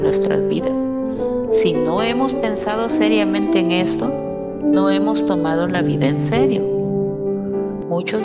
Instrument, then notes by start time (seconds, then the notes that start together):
tuba
0.00 G3
0.59 C4
1.18 B3
1.47 A3
1.73 B3
2.31 C#4
2.88 D#4
3.46 E4
4.03 C#4
4.61 D4
5.76 D3
6.34 G3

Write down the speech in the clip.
nuestras vidas. Si no hemos pensado seriamente en esto, no hemos tomado la vida en serio. Muchos